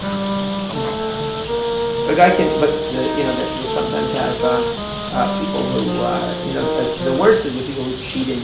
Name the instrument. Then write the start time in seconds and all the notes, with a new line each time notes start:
bassoon
0.01 G3
0.73 A3
1.46 A#3
2.21 D#3
2.93 D#4
3.64 A3
4.37 A#3
4.75 G#3
5.12 G3
5.84 F3
6.59 D#3
6.98 F3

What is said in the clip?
Yeah. No problem. A guy can, but the, you know, that we'll sometimes have uh, uh, people who, uh, you know, uh, the worst is the people who cheat in